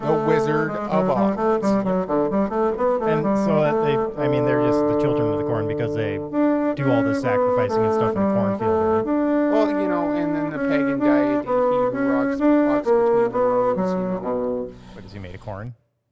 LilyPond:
\new Staff \with { instrumentName = "bassoon" } { \time 4/4 \tempo 4 = 131 a4. gis8 fis8 g8 a8 g8 | fis8 d8 g8 a8 b8 a8 g4 | a4 d2.~ | d4.~ d16 d'4 cis'4 b16~ |
b8. a4 g4 a4 d'16~ | d'2. cis'4 | d'4 b4 cis'4 d'4 | ais4 b4 fis4 b,4 | }